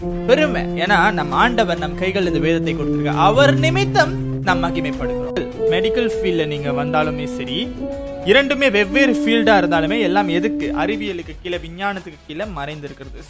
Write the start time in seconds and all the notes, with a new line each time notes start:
0.01 F3
2.24 E3
2.79 D3
3.35 C3
4.46 C4
4.98 B3
5.57 A3
6.64 B3
7.79 C#4
8.88 D4